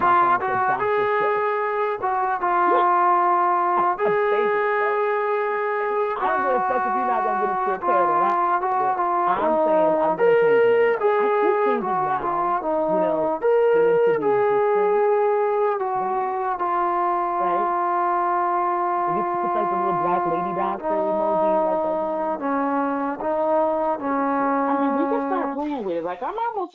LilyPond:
\new Staff \with { instrumentName = "trombone" } { \time 4/4 \tempo 4 = 75 f'8 fis'8 gis'4. fis'8 f'4~ | f'4 gis'2~ gis'8. fis'16~ | fis'4.~ fis'16 f'4 fis'8 f'8 dis'16~ | dis'8. ais'4 gis'4 fis'8 f'8 dis'16~ |
dis'8. ais'4 gis'2 fis'16~ | fis'8. f'2.~ f'16~ | f'2 dis'2 | cis'4 dis'4 cis'2 | }